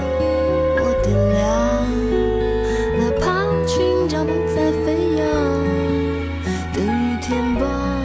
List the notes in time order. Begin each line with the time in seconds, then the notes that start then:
0.00 C5
1.11 D5
1.87 A4
3.34 B4
4.09 A4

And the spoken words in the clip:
我点亮，哪怕裙角不再飞扬等雨天傍